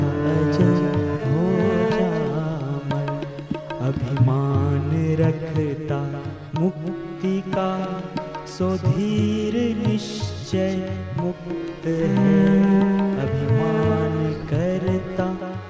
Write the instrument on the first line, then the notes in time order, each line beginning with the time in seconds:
cello
0.00 D3
1.19 A3
2.38 D3
12.01 G3
13.19 A3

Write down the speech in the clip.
अज हो जा मन अभिमान रखता मुक्ति का शोध